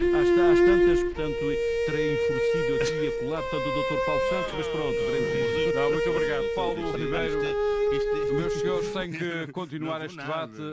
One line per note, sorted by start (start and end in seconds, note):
0.00 1.13 F4
1.15 3.37 A#4
3.37 4.50 C5
4.51 6.78 A#4
6.80 9.06 G#4